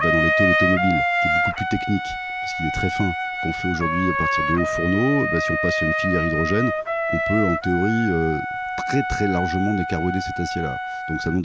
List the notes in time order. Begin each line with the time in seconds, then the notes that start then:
0.00 D#5
0.76 F5
1.56 F#5
3.80 C#5
4.57 D#5
6.85 E5
7.61 F#5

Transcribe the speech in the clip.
va dans les tôles automobiles, qui est beaucoup plus technique, parce qu'il est très fin, qu'on fait aujourd'hui à partir de hauts fourneaux, bah, si on passe à une filière hydrogène, on peut en théorie euh, très très largement décarboner cet acier-là. Donc ça demande